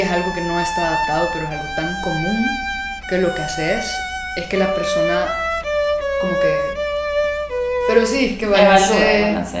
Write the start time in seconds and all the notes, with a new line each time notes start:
0.00 A5
1.50 G5
3.02 F#5
4.54 D5
5.25 E5
5.63 D5
6.00 C#5
6.75 D5
7.49 B4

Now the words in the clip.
es algo que no está adaptado, pero es algo tan común que lo que haces es que la persona como que... Pero sí, que Evalúe, balance,